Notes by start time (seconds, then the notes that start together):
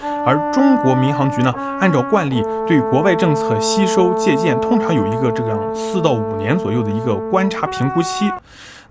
0.00 D4
1.54 C#4
2.32 A3
7.64 F#4